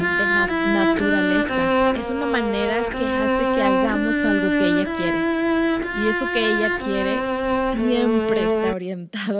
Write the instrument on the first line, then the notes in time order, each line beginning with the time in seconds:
cello
0.00 F4
0.48 E4
0.99 D4
1.48 C4
1.95 A#3
2.92 C4
3.91 D4
4.85 E4
5.82 F4
6.80 C4
7.77 A3